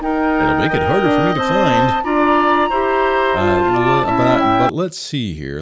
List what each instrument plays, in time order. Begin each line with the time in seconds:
0.00 bassoon D#4, clarinet D#4, oboe A#4, flute G5
0.69 clarinet A#4, oboe D#5
1.02 bassoon D4
1.35 bassoon C4, clarinet C5, flute A5
2.04 bassoon D4, clarinet F4, oboe D5, flute A#5
2.69 bassoon E4, clarinet G4, oboe C5
3.36 clarinet F4, bassoon F4, flute A5
3.73 oboe D5
4.04 bassoon C#4, clarinet E4, oboe E5
4.39 flute G5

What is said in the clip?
It'll make it harder for me to find. Uh, le, but I, but let's see here.